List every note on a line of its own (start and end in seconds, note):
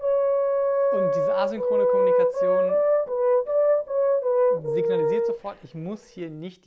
0.00 1.54 C#5
1.56 2.33 B4
2.33 2.68 C#5
2.68 3.06 D5
3.07 3.45 B4
3.45 3.84 D5
3.86 4.22 C#5
4.22 4.60 B4
4.64 5.41 A#4